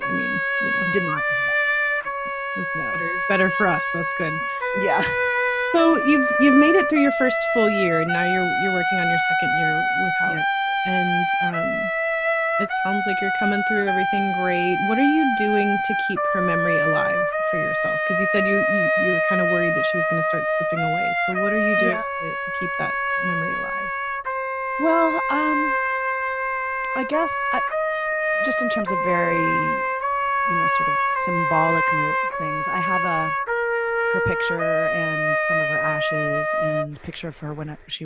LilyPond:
\new Staff \with { instrumentName = "trumpet" } { \time 4/4 \tempo 4 = 52 cis''4 d''8. cis''2~ cis''16 | b'4 d''4 e''4 fis''4~ | fis''4 g''4 e''4 fis''4 | g''2 d''4 dis''4~ |
dis''2 f''8 dis''8 cis''4~ | cis''4 c''2~ c''8 cis''8 | dis''4 c''4 cis''4 c''4 | cis''4 ais'4 dis''2 | }